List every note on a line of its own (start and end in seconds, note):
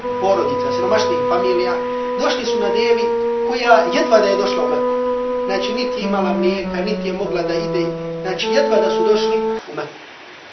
0.00 2.40 B3
2.43 3.59 A#3
3.59 5.99 B3
6.00 6.60 G3
6.63 7.22 F#3
7.22 8.41 E3
8.41 9.59 A3